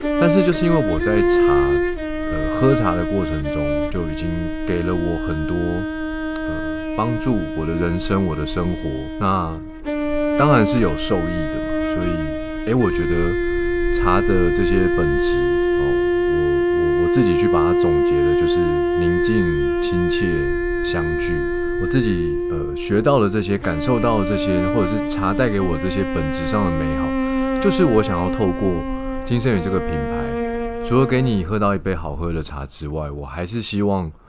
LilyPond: \new Staff \with { instrumentName = "viola" } { \time 4/4 \tempo 4 = 61 d'8 dis'8 f'4 dis'4. d'8 | dis'1~ | dis'2 d'4 dis'4~ | dis'4 f'2.~ |
f'1~ | f'1 | d'2 c'2~ | c'2 ais2 | }